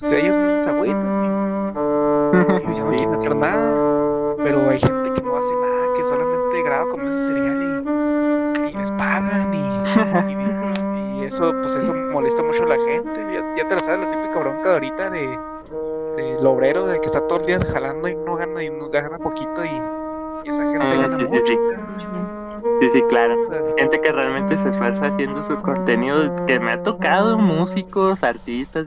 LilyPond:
\new Staff \with { instrumentName = "bassoon" } { \time 4/4 \tempo 4 = 69 d'4 g4 d4 a,4 | d4 d'8 c'8 b2 | cis'4 d'4 g2~ | g4 c'4 ais4 dis'4~ |
dis'2 dis2~ | dis2 dis'4. d'8 | c'8 ais8 gis4 ais4 dis4 | g4 gis8 fis8 f4 fis4 | }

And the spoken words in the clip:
ellos mismos agüitan Y ya no quieren hacer nada. Pero hay gente que no hace nada, que solamente graba comiendo ese cereal y, y les pagan y, y, eso, pues eso molesta mucho a la gente. Ya, ya te lo sabes, la típica bronca de ahorita de, del obrero de que está todo el día jalando y no gana y no gana poquito y, esa gente Ah, gana sí, sí, mucho. sí. o sea. Sí, sí, claro. Gente que realmente se esfuerza haciendo su contenido, que me ha tocado músicos, artistas,